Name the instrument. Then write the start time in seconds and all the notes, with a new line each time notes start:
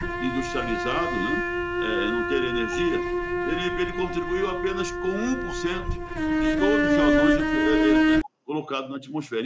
cello
0.01 F4
6.16 D#4
6.58 D4
7.39 D#4